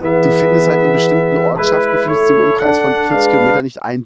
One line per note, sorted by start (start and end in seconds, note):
0.00 1.55 E3
0.00 1.55 B3
0.00 1.55 G#4
0.00 1.57 E5
1.55 2.07 G#3
1.55 2.61 E4
1.55 2.07 B4
2.07 2.59 A3
2.07 3.11 A4
2.07 2.59 C#5
2.59 3.60 D4
2.59 3.12 D4
2.59 3.10 F#5
3.11 3.60 G#3
3.11 3.60 B4
3.11 3.60 F5